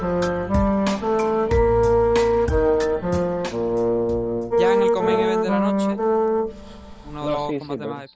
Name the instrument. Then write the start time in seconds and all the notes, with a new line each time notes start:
bassoon
0.00 F3
0.48 G3
1.00 A3
1.48 A#3
2.49 D#3
3.01 F3
3.50 A#2
4.49 A#3
4.97 A3
5.45 G3
5.96 A3